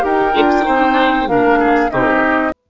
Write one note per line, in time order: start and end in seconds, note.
0.00 0.35 D#4
0.00 0.31 G4
0.00 0.65 A#4
0.00 1.28 G5
0.33 0.66 D4
0.33 0.65 F4
0.65 1.27 C4
0.65 1.27 D#4
0.65 1.27 C5
1.27 1.90 A#3
1.27 1.90 D4
1.27 1.59 A#4
1.27 1.90 F5
1.59 1.90 G#4
1.90 2.52 C4
1.90 2.52 D#4
1.90 2.52 G4
1.90 2.52 D#5